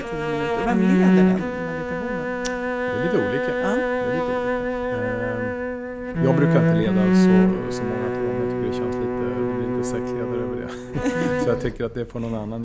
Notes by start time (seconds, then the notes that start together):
0.00 A#3
0.69 F#3
1.39 B3
6.14 E3
6.85 F#3
7.52 B2
10.95 B3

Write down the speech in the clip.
tio minuter. Och vem leder den meditationen? Det är lite olika. Ja. Det är lite olika. Ehm, jag brukar inte leda så, så många av dem. Jag tycker det känns lite, det blir lite sektledare över det. så jag tycker att det får någon annan